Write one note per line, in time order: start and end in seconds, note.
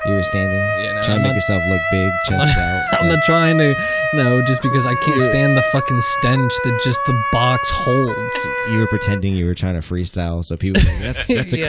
0.00 1.14 D#5
1.14 2.29 E5
2.30 2.87 F#5
2.87 3.45 E5
3.45 4.60 D#5
4.62 5.18 C#5
5.18 5.76 D#5
5.76 6.34 C#5
6.35 6.92 B4
6.92 8.07 C#5
8.07 9.23 B4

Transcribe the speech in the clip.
you were standing. Yeah, no, trying I'm to make not- yourself look big, chest out. I'm like- not trying to. No, just because I can't You- stand the fucking stench that just the box holds. You were pretending you were trying to freestyle, so people think that's that's a Yeah,